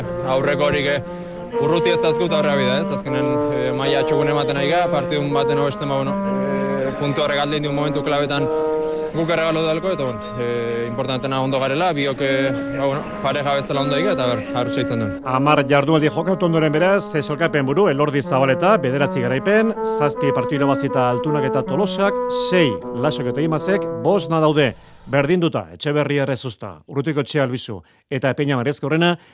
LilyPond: \new Staff \with { instrumentName = "bassoon" } { \time 4/4 \tempo 4 = 79 f2 ais4 g4 | d4 dis4 f4 ais8 gis8 | g4 gis4 cis4 dis4 | gis1 |
cis'4 gis4 c'4 cis'4 | cis4 gis2. | f4 fis8 gis8 a8 b8 cis'8 b8 | a8 fis8 b4 b,4 e4 | }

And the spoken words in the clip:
Aurreko horik eh, urruti ez dazkut aurra bida ez, azkenen e, maia txokun ematen aiga, partidun baten hobesten ba, bueno, e, puntu horrek aldein du momentu klabetan guk erregalo dalko, eta bueno, e, importantena ondo garela, biok ba, bueno, pareja bezala ondo egia, eta ber, harru zeitzen duen. Amar jardunaldi jokatu ondoren beraz, esalkapen buru, elordi zabaleta, bederatzi garaipen, zazpi partidu irabazita altunak eta tolosak, sei lasok eta imazek, bos daude berdinduta, etxe berri errezusta, urrutiko etxe albizu, eta epeina marezko horrena,